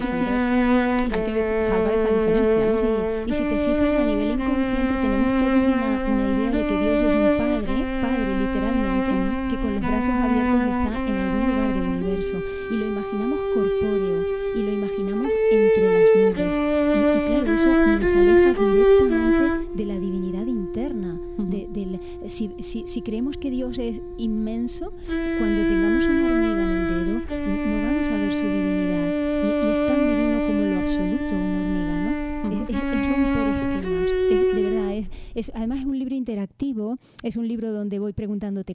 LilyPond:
\new Staff \with { instrumentName = "viola" } { \time 4/4 \tempo 4 = 55 b4 a2 d'4 | c'2 d'4 c'4~ | c'4 b4 c'4 g'4~ | g'2 a'4 d'4 |
e'8 f'8 g'8 e'8 f'2~ | f'2. e'4~ | e'4 d'2.~ | d'2 cis'4 fis'4 | }